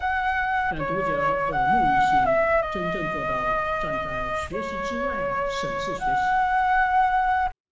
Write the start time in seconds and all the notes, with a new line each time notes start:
0.00 F#5
0.78 C#5
1.52 F#5
2.25 E5
2.61 D#5
4.52 C#5
5.98 F#5